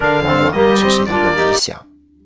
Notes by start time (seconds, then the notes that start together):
0.00 D3 D4 A#4 F5
0.26 C4 A4
0.52 G3 A#3 G4 D#5
0.81 C4
1.05 A#3 D4 F4 D5
1.34 D#4 G4